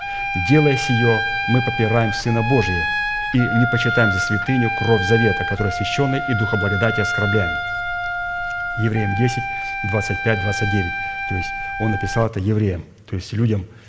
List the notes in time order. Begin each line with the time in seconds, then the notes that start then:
0.00 G5
2.25 G#5
3.37 F5
4.46 G5
5.57 F5
8.93 G5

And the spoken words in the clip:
Делая сие, мы попираем Сына Божия и не почитаем за святыню кровь завета, которая освященная и духа благодати оскорбляем. Евреям 10, 25, 29. То есть он написал это евреям, то есть людям